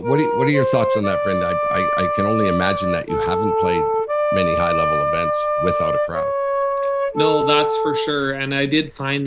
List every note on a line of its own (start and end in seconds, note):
0.00 0.51 A#4
0.51 1.01 C5
1.01 3.04 D5
3.06 4.06 A4
4.06 6.09 D5
6.10 7.11 C#5
7.11 8.13 A4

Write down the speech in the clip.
what are, what are your thoughts on that, Brenda? I, I, I can only imagine that you haven't played many high level events without a crowd. No, that's for sure. And I did find